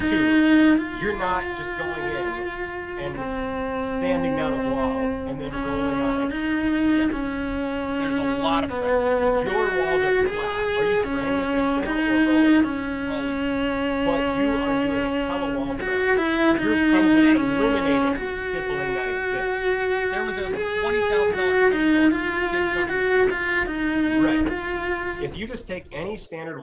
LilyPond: \new Staff \with { instrumentName = "cello" } { \time 4/4 \tempo 4 = 76 dis'4 f'2. | c'2. cis'4 | dis'4 cis'2 b4 | fis'4 gis'4 cis'4 dis'4 |
cis'1 | fis'8 e'8 dis'4 cis'4 fis'4~ | fis'2 gis'4 fis'8 dis'8 | f'4 fis'8 f'8 dis'4 f'4 | }